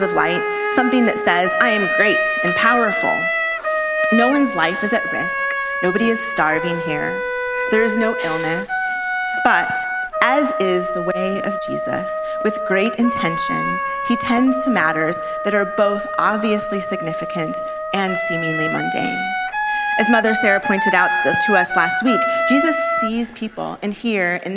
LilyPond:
\new Staff \with { instrumentName = "trumpet" } { \time 4/4 \tempo 4 = 83 gis'2 dis''2 | e''4 dis''4 cis''2~ | cis''4 b'2. | fis''2 dis''2~ |
dis''2 cis''2 | dis''1~ | dis''4 e''4 fis''4 gis''4 | fis''8 gis''16 a''16 gis''4 fis''8 e''4. | }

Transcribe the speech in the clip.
of light, something that says, I am great and powerful. No one's life is at risk. Nobody is starving here. There is no illness. But as is the way of Jesus, with great intention, he tends to matters that are both obviously significant and seemingly mundane. As Mother Sarah pointed out to us last week, Jesus sees people, and here in